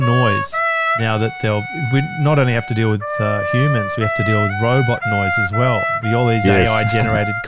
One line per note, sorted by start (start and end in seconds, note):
0.00 0.48 C#5
0.52 0.98 E5
0.98 2.98 F#5
3.00 4.00 D5
4.00 4.49 E5
4.49 4.99 F#5
5.00 5.50 F5
5.52 6.02 E5
6.02 7.46 F5